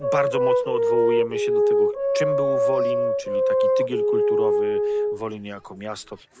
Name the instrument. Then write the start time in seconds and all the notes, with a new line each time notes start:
horn
0.00 C#5
0.31 B4
0.63 A#4
1.30 G#4
1.93 C#5
3.24 C5
3.89 G#4